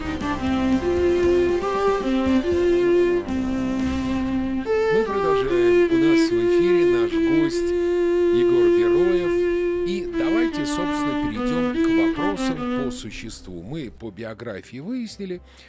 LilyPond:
\new Staff \with { instrumentName = "viola" } { \time 4/4 \tempo 4 = 148 dis'8 d'8 c'4 f'2 | g'4 c'4 f'2 | c'2.~ c'8 a'8~ | a'8 g'4 f'4 e'4 f'8~ |
f'4. e'4 f'4.~ | f'1~ | f'4 e'4 d'2 | b4 e'4 d'8 c'8 b4 | }